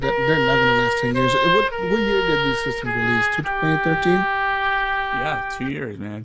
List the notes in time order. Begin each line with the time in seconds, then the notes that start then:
0.01 A#4
1.14 C5
1.71 A#4
2.84 G#4
3.44 G4